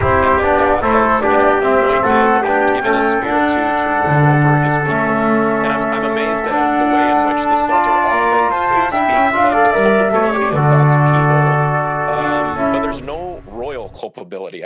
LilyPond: <<
  \new Staff \with { instrumentName = "flute" } { \time 4/4 \tempo 4 = 148 c''4 d''4 c''4 d''4 | e''4 fis''4 g''2 | fis''1 | e''1 |
fis''2 a''2 | ais''4 a''4 g''4 f''4 | e''4. d''2~ d''8~ | d''2. e''4 | }
  \new Staff \with { instrumentName = "trumpet" } { \time 4/4 g'2 a'4 g'4~ | g'4 a'4 g'4 a'4~ | a'1~ | a'1~ |
a'2. d''4~ | d''4 c''4 e''4. d''8~ | d''4 cis''4 a'2~ | a'1 | }
  \new Staff \with { instrumentName = "trombone" } { \time 4/4 e'4 d'4 e'4 d'4 | c'2 d'4 a4 | d'1 | cis'1 |
d'2. f'4~ | f'2 e'4 f'8 a'8 | ais'4 a'8 g'8 fis'2~ | fis'2. e'4 | }
  \new Staff \with { instrumentName = "double bass" } { \time 4/4 c'4 b4 a4 b4 | c'4 a4 b4 cis'4 | d'2 d2 | a1 |
d'1 | ais4 f'8 e'8 d'8 cis'8 d'4 | g4 a4 d2~ | d2 d'4 cis'4 | }
>>